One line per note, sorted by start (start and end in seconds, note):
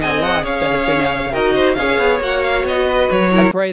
0.00 0.43 C4
0.00 1.32 G#4
0.00 0.43 D#5
0.00 0.22 G#5
0.22 0.44 F#5
0.43 1.32 C#4
0.43 1.31 C#5
0.43 1.33 F5
1.31 1.77 D#4
1.31 1.77 F#4
1.31 1.53 A#4
1.31 1.73 D#5
1.54 1.76 C5
1.73 1.97 C#4
1.73 2.21 G#4
1.73 2.86 C#5
1.73 2.17 F5
1.97 2.19 B3
2.20 2.63 A#3
2.20 3.31 F#4
2.20 2.42 F#5
2.42 2.65 F5
2.63 3.07 B3
2.63 3.11 D#5
2.86 3.30 B4
3.11 3.51 F#3
3.11 3.51 C#5
3.31 3.51 E4
3.31 3.51 A#4